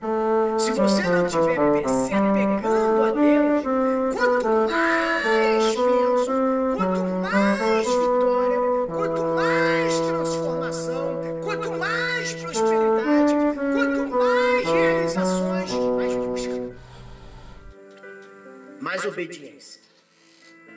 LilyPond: \new Staff \with { instrumentName = "bassoon" } { \time 4/4 \tempo 4 = 115 a4. g8 f8 e8 d8 c8 | g4 a4 d'4 c'4 | b8 a8 e'4 a4 b4 | c'4 fis4 g8 a8 b4~ |
b4 e2.~ | e1 | a4 d'4 cis'4 b4 | e4 fis4 b,2 | }